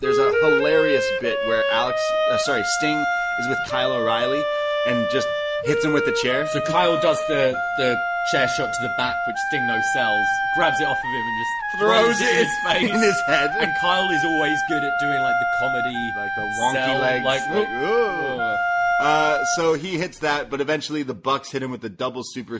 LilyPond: \new Staff \with { instrumentName = "clarinet" } { \time 4/4 \tempo 4 = 98 gis'8 ais'8 c''4 cis''4 dis''4 | f''2 d''2~ | d''4~ d''16 ais'4 dis''4.~ dis''16~ | dis''16 f''2. g''8.~ |
g''2 ais''4 gis''4~ | gis''4 f''4 g''2 | f''2 g''2~ | g''2 f''2 | }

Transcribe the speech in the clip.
There's a hilarious bit where Alex, uh, sorry, Sting is with Kyle O'Reilly and just hits him with the chair. So Kyle does the the chair shot to the back, which Sting no sells, grabs it off of him and just Throws throws, it in his face, in his head. And Kyle is always good at doing like the comedy, Like the wonky sell, legs, like, like, ooh. whoa. Uh, so he hits that, but eventually the Bucks hit him with the double super